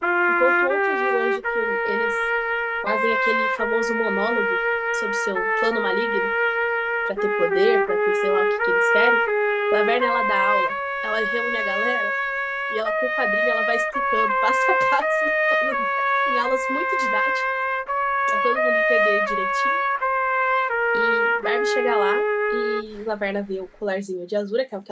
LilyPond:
\new Staff \with { instrumentName = "trumpet" } { \time 4/4 \tempo 4 = 84 f'4 g'4 ais'2 | c''4 ais'2~ ais'8 a'8 | ais'2 gis'8 g'8 gis'4 | ais'4 gis'4 c''4 cis''4~ |
cis''2 dis''4. cis''8 | c''4 dis''4 cis''4 c''4~ | c''4 cis''4 dis''4 cis''4 | c''4 ais'4 gis'2 | }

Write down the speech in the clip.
enquanto outros vilões de filme, eles fazem aquele famoso monólogo sobre seu plano maligno para ter poder, para ter sei lá o que, que eles querem. Laverna ela dá aula, ela reúne a galera e ela com o quadrinho ela vai explicando passo a passo plano dela, em aulas muito didáticas para todo mundo entender direitinho. E Barbie chega lá e Laverna vê o colarzinho de Azura, que é o que